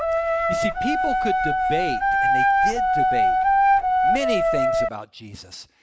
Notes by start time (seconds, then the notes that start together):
0.00 E5
0.74 F#5
1.99 G5
2.73 F#5
3.43 G5
3.81 F#5
4.18 E5